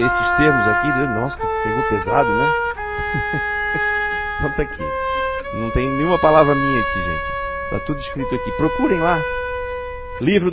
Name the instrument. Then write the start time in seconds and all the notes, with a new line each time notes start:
oboe
0.00 F4
1.39 A4
2.05 A#4
2.75 G#4
4.79 C5
5.43 C#5
8.18 B4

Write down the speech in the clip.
esses termos aqui, nossa, pegou pesado, né? então tá aqui. Não tem nenhuma palavra minha aqui, gente. Está tudo escrito aqui. Procurem lá. Livro